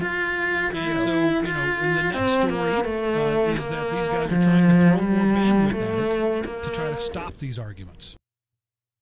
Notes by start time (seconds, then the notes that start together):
0.00 F4
0.72 E4
1.45 F4
2.13 C4
2.49 A#3
2.84 A3
3.57 A#3
4.30 F3
4.99 G3
5.72 A3
6.45 A#3